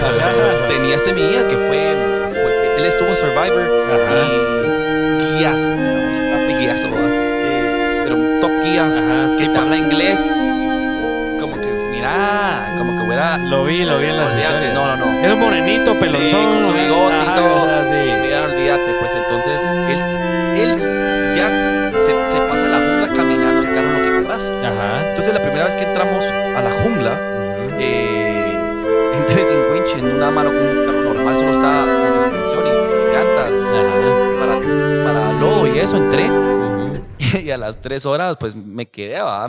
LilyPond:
<<
  \new Staff \with { instrumentName = "violin" } { \time 4/4 \tempo 4 = 52 d''4 dis''4 f''4 d''4 | g''4 gis''4 f''4 g''4~ | g''2 gis''2 | g''2 f''4 g''4 |
a''2 g''4 f''4 | e''4 d''2. | e''4 c''4 d''4 e''4 | d''8 c''8 b'4 a'4 g'4 | }
  \new Staff \with { instrumentName = "clarinet" } { \time 4/4 ais'2 c''4 ais'4~ | ais'4 c''4 ais'2~ | ais'4 c''2. | cis''4 c''4 ais'4 c''4~ |
c''2 b'4 a'4 | g'8 a'8 b'2.~ | b'4 a'4 g'2 | a'4 g'4. fis'8 d'4 | }
  \new Staff \with { instrumentName = "cello" } { \time 4/4 f'4 g'4 f'2 | dis'2 f'4 dis'4~ | dis'2 f'2~ | f'4 e'4 f'4 g'4 |
f'4. e'8 d'4 c'8 d'8 | e'8 fis'8 g'2. | e'2 d'4 c'8 b8 | a4 b8. c'16 d'8 a8 b4 | }
  \new Staff \with { instrumentName = "tuba" } { \time 4/4 ais4 g4 a4 ais4 | dis4 c'4 d'4 dis'4~ | dis'8 d'8 c'8 ais8 gis8 g8 f4 | ais4 c'4 d'4 e'4 |
f'4 f4 g4 a8 b8 | c'4 g2. | gis4 a4 b4 c'4 | fis4 g4 d4 g4 | }
>>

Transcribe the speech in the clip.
Tenía este mi guía que fue, fue, él estuvo en Survivor Ajá. y guiazo, digamos, ah, pues guiazo. Eh, pero un top guía Ajá, que tipo- te habla inglés, como que, mira, como que hubiera... Lo vi, lo vi en las Olvídate, historias. no, no, no. Es un morenito, pelonzón. Sí, con su bigote y Ajá, todo. ajá, sí. Mira, olvídate, pues entonces él, él ya se, se pasa la jungla caminando en carro lo que querrás. Ajá. Entonces, la primera vez que entramos a la jungla, Ujú. eh, entré sin winch en un Amarok, un carro normal, solo estaba con suspensión y con llantas Ajá. para, para lodo y eso. Entré y a las tres horas, pues me quedé, ¿verdad?